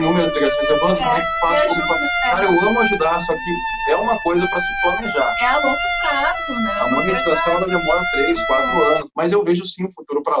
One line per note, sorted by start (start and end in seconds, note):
0.00 1.00 D5
1.02 1.68 E5
1.68 2.35 F5
2.36 2.99 G5
2.99 4.32 A5
4.35 5.02 G5
5.02 6.33 F5
6.33 7.67 E5
7.67 8.34 F5
8.35 9.02 E5